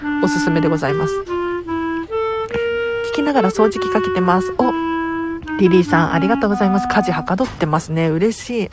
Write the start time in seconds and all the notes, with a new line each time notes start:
0.00 D4
0.83 G4
1.25 F4
1.63 E4
2.07 A4
2.49 A#4
3.33 A4
3.54 G4
3.73 F#4
4.57 E4
5.43 D#4
5.62 E4
5.84 D4
6.04 C#4
6.47 B3